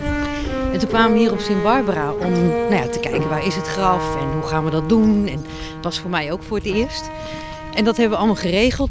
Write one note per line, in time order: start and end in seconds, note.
0.00 0.45 D4
0.46 0.90 C4
0.93 1.34 A#3
1.34 2.23 G#3
2.25 3.14 A#3
3.16 6.72 D#3
6.72 8.50 D#4